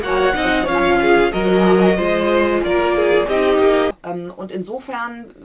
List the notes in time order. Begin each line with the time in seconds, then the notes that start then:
0.00 A#3 F#4 C#5 F#5
0.32 C4 D#4 D#5
0.64 C#4 F4 C#5 F5
1.01 G#4
1.32 F#3 F#4 A#4 D#5
1.96 G#3 F4 C5
2.61 A#3 A#4 D5
2.96 G#4
3.27 C4 D#4 G4 D#5
3.58 A#3